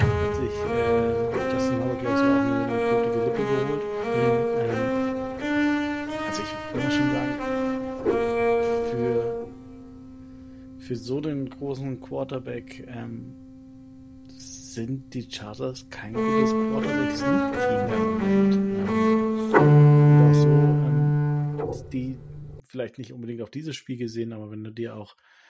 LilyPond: \new Staff \with { instrumentName = "double bass" } { \time 4/4 \tempo 4 = 89 gis4 ais4 c'4 cis'4 | ais4 gis4 ais4 c'4 | d'4 dis'4 d'4 c'4 | ais2 c'2~ |
c'1~ | c'1 | a4 d'8 cis'8 b8 a8 g4 | a4 d2. | }